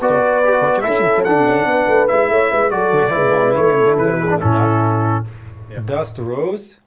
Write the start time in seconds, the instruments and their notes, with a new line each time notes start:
0.00 tuba B3, trombone F#4, horn B4, trumpet D5
0.44 trombone G4
0.53 trombone F#4
0.80 trombone E4, horn A4, trumpet E5
0.86 tuba C#4
1.24 tuba D4, trombone D4, trumpet F#5
1.46 tuba C#4
1.65 tuba B3, horn B4
1.88 tuba A3
2.07 tuba G#3, trombone E4, trumpet E5
2.29 tuba A3, horn C#5
2.51 tuba G#3, horn B4
2.70 tuba F#3, trombone F#4, horn A4, trumpet D5
3.11 tuba G#3, trombone E4, horn B4
3.55 tuba A3, trumpet C#5
3.76 horn A4
3.96 tuba E3, trumpet B4
4.19 horn G#4
4.29 trombone D4
4.40 tuba A2, trombone C#4, horn E4, trumpet A4